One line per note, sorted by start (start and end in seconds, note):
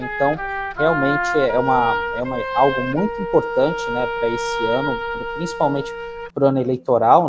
0.00 0.37 G#4
0.37 0.74 G4
0.75 1.47 F4
1.47 2.22 A#4
2.24 2.96 C5
2.96 6.29 A#4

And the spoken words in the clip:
Então realmente é, uma, é uma, algo muito importante né, para esse ano, principalmente para o ano eleitoral.